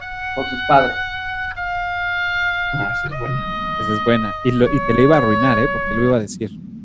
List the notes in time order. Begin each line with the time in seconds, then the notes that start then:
0.00 F#5
1.56 F5
3.10 D#5
4.64 C#5